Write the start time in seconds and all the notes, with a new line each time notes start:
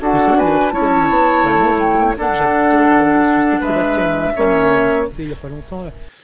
0.00 D4 F#4 A4 F#5
0.37 B4 G#5
0.69 C#4 E4 C#5 A5
1.09 B3
1.43 A3
1.78 G5
2.16 D4 A4 F#5
3.60 G#3 B4 E5
4.34 A#3 C#4 C#5